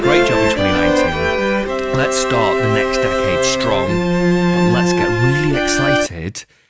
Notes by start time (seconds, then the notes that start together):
0.00 A3 F4 C5 F5
0.28 E4 A5
0.54 B3 D4 D5 G5
0.83 C5
1.11 A3 G4 B4
1.38 G3
1.65 C4 C5 E5
3.30 C3
3.87 F3 F4 A5
5.00 F4
5.50 D4 D5 G5